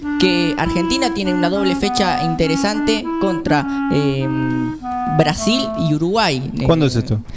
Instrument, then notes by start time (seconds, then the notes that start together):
clarinet
0.00 D4
0.60 E4
1.21 D4
1.51 C#4
1.80 B3
2.39 C#4
2.69 D4
3.01 E4
3.43 D4
3.58 C#4
4.16 D#4
4.80 B3
5.35 A3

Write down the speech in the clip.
que Argentina tiene una doble fecha interesante contra Brasil y Uruguay. ¿Cuándo Eh, es esto?